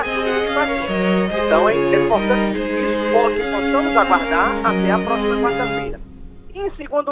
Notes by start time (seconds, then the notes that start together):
0.00 C4 G#4 D#5 G#5
0.25 F#5
0.44 C#4 F5
0.66 A#4 C#5
0.80 B4
0.87 F#3 A#4 D#5
1.30 G#3 G#4 C5
1.49 F#4
1.68 C#3 F4 G#4 C#5
2.10 G3 D#4 A#4 D#5
2.52 G#3 G#4 C5
3.37 C#4 F5
4.02 C4
4.21 A#3 A#4
4.43 G#3
4.65 F#3 D#5
5.03 G#3 C4 G#4
5.47 C#3 G#3 F5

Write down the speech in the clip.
do ministro Fachin. Então, é, é importante que isso que possamos aguardar até a próxima quarta-feira. Em segundo